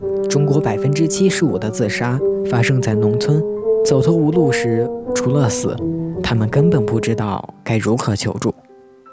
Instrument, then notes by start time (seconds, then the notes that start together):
tuba
0.00 G3
1.43 F#3
2.18 G3
2.89 G#3
3.61 A3
4.32 A#3
5.05 B3
5.78 E3
6.14 F#3
6.51 G#3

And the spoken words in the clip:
中国百分之七十五的自杀发生在农村，走投无路时，除了死，他们根本不知道该如何求助。